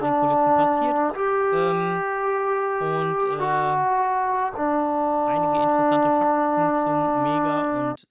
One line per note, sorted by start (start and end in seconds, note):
0.00 1.13 D4
1.14 3.39 G4
3.39 4.52 F#4
4.56 7.96 D4